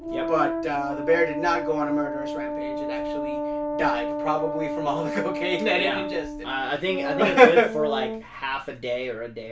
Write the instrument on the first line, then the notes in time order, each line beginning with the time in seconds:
horn
0.00 E4
0.73 D4
6.86 C#4
7.55 A3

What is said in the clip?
Yep. But uh, the bear did not go on a murderous rampage. It actually died, probably from all the cocaine that Yeah. it ingested. Uh, I think I think it lived for like half a day or a day